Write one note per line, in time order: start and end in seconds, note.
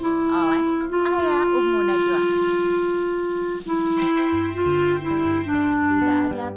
0.00 0.89 E4
0.89 3.62 F4
3.65 4.53 E4
4.53 4.99 F4
5.00 5.44 E4
5.44 6.34 D4